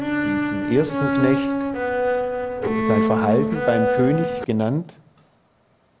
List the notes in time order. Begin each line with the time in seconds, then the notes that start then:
0.00 D4
0.88 C#4
1.74 B3
2.65 A3
3.54 B3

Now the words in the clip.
diesen ersten Knecht und sein Verhalten beim König genannt.